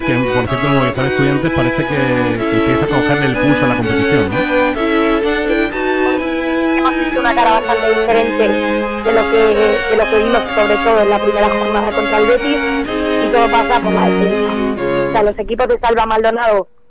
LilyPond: <<
  \new Staff \with { instrumentName = "violin" } { \time 4/4 \tempo 4 = 126 gis''8 fis''8 e''4 fis''4 gis''4~ | gis''4 e''4 fis''4 gis''4 | fis''4 g''4 e''4 fis''8 g''8 | a''4 gis''2. |
fis''4 gis''2 f''4 | fis''4 gis''8 fis''8 f''4 dis''4~ | dis''4 f''4 fis''4 dis''4 | f''4 dis''2 cis''4 | }
  \new Staff \with { instrumentName = "violin" } { \time 4/4 b'4 cis''4 b'2~ | b'4 a'2 b'4 | a'4 b'4 a'2 | b'2. cis''4~ |
cis''4 c''2 cis''4~ | cis''4 dis''4 cis''4 c''4~ | c''4 cis''4 ais'4 gis'4~ | gis'4 ais'4 gis'8 fis'8 f'4 | }
  \new Staff \with { instrumentName = "viola" } { \time 4/4 e'8 fis'8 gis'4 fis'4 e'4 | d'4 e'4 d'4 b4 | cis'4 d'4 e'4 d'8 e'8 | fis'4 e'2. |
a'4 dis'4. gis'4. | ais'4 gis'2.~ | gis'2 cis'4 dis'4 | cis'2 c'4 gis4 | }
  \new Staff \with { instrumentName = "cello" } { \time 4/4 e'8 dis'8 cis'4 dis'4 e'4 | b4 cis'4 d'2 | cis'4 b4 cis'4 d'4 | dis'4 e'4. dis'8 cis'8 b8 |
a4 gis2 cis'4 | c'8 ais8 c'4 cis'4 gis4~ | gis4 cis'4 ais4 c'4 | cis'4 fis4 gis4 cis4 | }
>>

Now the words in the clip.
que por cierto el Movistar Estudiantes parece que, que empieza a cogerle el pulso a la competición, ¿no? Sí, bueno, hoy hemos visto una cara bastante diferente de lo que de lo que vimos sobre todo en la primera jornada contra el Betis y todo pasa por la defensa. O sea, los equipos de Salva Maldonado